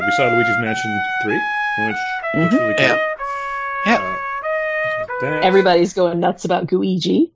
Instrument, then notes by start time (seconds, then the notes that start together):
trumpet
0.00 F5
0.65 F#5
1.28 G#5
1.89 F#5
2.22 E5
2.52 D#5
3.18 C#5
4.42 D#5
5.08 B4